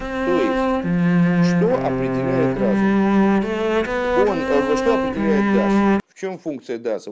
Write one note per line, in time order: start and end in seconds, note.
0.00 0.83 C4
0.83 1.69 F3
1.70 2.56 C3
2.56 3.42 G3
3.42 3.85 A3
3.85 4.27 B3
4.27 5.12 C4
5.16 6.00 G3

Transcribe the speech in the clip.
То есть, что определяет разум? Он, э, что определяет дас? В чем функция даса?